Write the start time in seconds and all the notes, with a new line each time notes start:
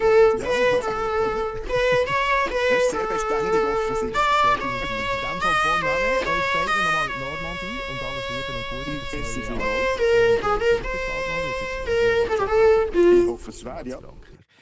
0.00 A4
0.44 B4
0.81 A4
1.68 B4
2.06 C#5
2.50 B4
2.93 A4
4.14 D5
4.60 C#5
5.41 D#5
5.81 C5
6.25 C#5
6.67 D#5
7.07 C#5
9.59 C5
9.98 A#4
10.42 G#4
10.60 A#4
10.83 C5
11.86 A#4
12.28 A4
12.39 G4
12.47 A4
12.93 F4